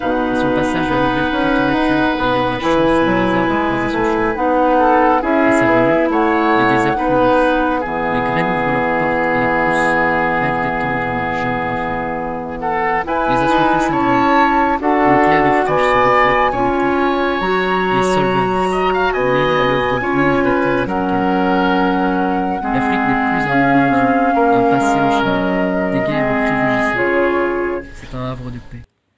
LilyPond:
<<
  \new Staff \with { instrumentName = "flute" } { \time 4/4 \tempo 4 = 69 fis''2. gis''4~ | gis''4 fis''4 e''4 fis''4~ | fis''4 e''2.~ | e''2~ e''8 fis''8 gis''4 |
a''4 fis''4 gis''2 | ais''2 gis''2 | fis''2. f''4~ | f''4 dis''2 cis''4 | }
  \new Staff \with { instrumentName = "oboe" } { \time 4/4 b'1~ | b'4. a'8 gis'4 cis''4 | b'4 gis'2.~ | gis'2~ gis'8 a'8 b'4 |
cis''4 a'4 d''4 cis''4~ | cis''4. dis''16 f''16 dis''4 cis''8 b'8 | ais'2 gis'2 | ais'2 gis'2 | }
  \new Staff \with { instrumentName = "clarinet" } { \time 4/4 dis'2. e'4~ | e'4 dis'4 e'2 | dis'4 b2.~ | b2. e'4~ |
e'4 fis'2 f'4 | fis'2. f'4 | cis'2 c'4 cis'4~ | cis'2 c'4 f'4 | }
  \new Staff \with { instrumentName = "bassoon" } { \time 4/4 b,4 b8 cis'8 dis'8 b8 e8 fis8 | gis8 a8 b4 cis'8 b8 a4 | b4 e2.~ | e2. e'8 dis'8 |
cis'4 d'4 b4 cis'4 | fis2 b4 cis'4 | fis2 gis4 cis'8 c'8 | ais8 gis8 fis4 gis4 cis4 | }
>>